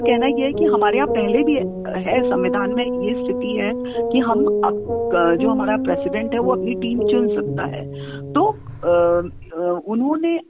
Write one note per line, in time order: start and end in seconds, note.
0.00 0.52 A#3
0.53 1.05 G#3
1.06 1.57 A#3
1.57 2.09 F#3
2.12 3.94 B3
3.94 4.29 A#3
4.29 4.81 G#3
4.88 5.37 A#3
5.37 5.88 C4
5.88 6.40 C#4
6.40 6.92 F#3
6.97 7.45 G#3
7.45 8.49 C#3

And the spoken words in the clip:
कहना यह है कि हमारे यहाँ पहले भी है संविधान में ये स्थिति है कि हम अप, जो हमारा प्रेसिडेंट है वो अपनी टीम चुन सकता है। तो उन्होंने